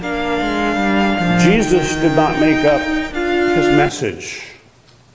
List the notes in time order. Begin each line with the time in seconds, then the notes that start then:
0.00 A#3 D4 A#4 F5
0.41 G#3
0.75 G3
1.19 F3
1.55 D#3 D#4 G5
2.35 D#4
3.11 D4 F4 F5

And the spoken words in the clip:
Jesus did not make up his message,